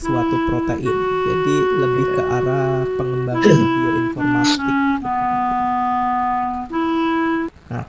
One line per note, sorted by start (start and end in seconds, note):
0.02 0.82 E4
0.82 3.31 F#4
3.31 4.14 E4
4.15 4.56 D4
4.56 4.98 C#4
5.01 6.68 B3
6.69 7.48 E4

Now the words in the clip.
suatu protein. Jadi lebih Iya. ke arah pengembangan bioinformatik gitu. Nah,